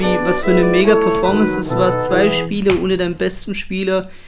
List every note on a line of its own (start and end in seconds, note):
0.00 0.43 B3
0.00 0.41 D4
0.00 0.21 G#4
0.00 0.42 D5
0.22 0.41 F#4
0.41 0.84 G#3
0.41 0.83 B3
0.41 1.24 E4
0.41 0.62 E5
0.62 0.83 D5
0.84 1.45 A3
0.84 1.27 A3
0.84 1.23 C#5
1.23 1.69 D#3
1.23 1.65 F#4
1.23 1.64 B4
1.45 1.65 F#3
1.66 2.10 B2
1.66 2.49 B3
1.66 1.88 E4
1.66 2.09 A4
1.89 2.09 D#4
2.09 2.51 E3
2.09 2.50 E4
2.09 2.50 G#4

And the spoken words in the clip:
wie was für eine mega Performance das war. Zwei Spiele ohne deinen besten Spieler